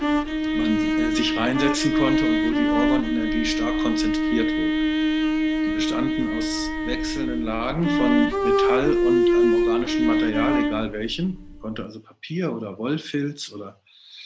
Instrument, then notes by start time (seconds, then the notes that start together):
viola
0.00 D4
0.26 D#4
1.54 D4
1.77 D#4
2.52 D4
3.02 D#4
7.84 D4
8.31 G4
8.83 F4
9.85 D#4
10.32 D4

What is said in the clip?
man äh, sich reinsetzen konnte und wo die Orgonenergie stark konzentriert wurde. Die bestanden aus wechselnden Lagen von Metall und einem organischen Material, egal welchen. Man konnte also Papier oder Wollfilz oder